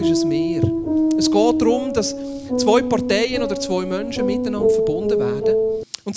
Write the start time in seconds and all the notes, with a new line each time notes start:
0.00 E4
0.86 D#4
1.66 C#4
2.49 B3
3.33 C#4
4.16 B3
4.59 A3
5.00 G#3
5.41 A3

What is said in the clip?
ist ein Mehr. Es geht darum, dass zwei Parteien oder zwei Menschen miteinander verbunden werden. Und